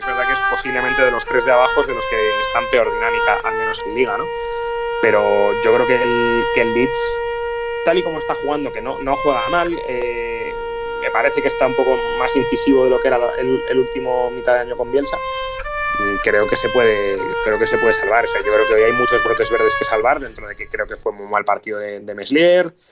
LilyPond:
\new Staff \with { instrumentName = "oboe" } { \time 4/4 \tempo 4 = 96 g'4 gis'4 ais'4 c''4~ | c''8 ais'4 a'8 ais'2~ | ais'1~ | ais'2~ ais'8 c''4 ais'8~ |
ais'1~ | ais'1 | c''4 d''4 c''4. ais'8 | a'4 ais'8 c''8 d''4 cis''4 | }